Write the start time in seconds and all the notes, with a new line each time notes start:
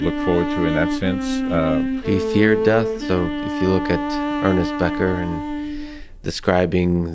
0.00 D4
1.01 C4
2.03 A3
3.00 D4